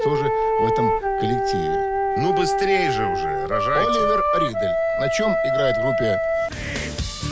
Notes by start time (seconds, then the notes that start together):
0.00 A4
1.01 G4
3.50 D5
4.53 E5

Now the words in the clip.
тоже в этом коллективе. Ну, быстрее же уже, рожайте. Оливер Ридель. На чем играет в группе